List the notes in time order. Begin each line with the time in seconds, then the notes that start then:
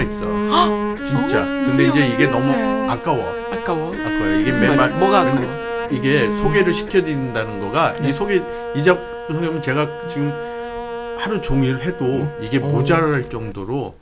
0.00 G#3
0.98 C#4
1.97 C4
2.93 A#3
3.96 D#4
4.42 D4
4.90 C4
5.44 A#3
5.89 G#3
6.89 A#3